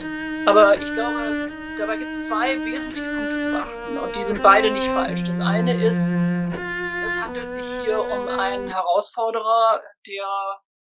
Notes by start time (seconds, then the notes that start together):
0.00 D#4
0.77 D4
1.49 D#4
2.94 D4
3.63 A#3
4.38 C4
5.07 F3
6.57 F4
7.25 B3